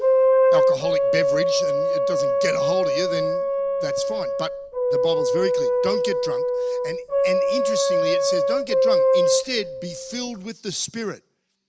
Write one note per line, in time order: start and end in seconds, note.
0.00 0.79 C5
0.80 4.73 C#5
4.73 7.08 B4
7.08 8.66 C#5
8.68 9.47 C5